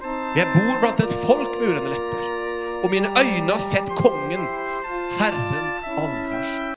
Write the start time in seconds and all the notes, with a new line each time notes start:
0.00 C4 D#4 C5 A5
0.96 A#3 F4 D5 A#5
2.91 G3 G4
3.88 F3 C5 C6
4.34 E4
4.83 F4 A5
5.30 D5
5.82 C#4 E4 E5
6.30 G5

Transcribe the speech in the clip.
Jeg bor blant et folk med urene lepper. Og mine øyne har sett kongen, Herren allhers